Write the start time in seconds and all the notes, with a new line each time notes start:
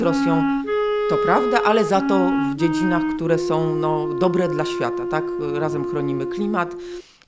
0.00 C#4
0.64 G#4
1.93 C#4
2.56 D#4
3.19 F4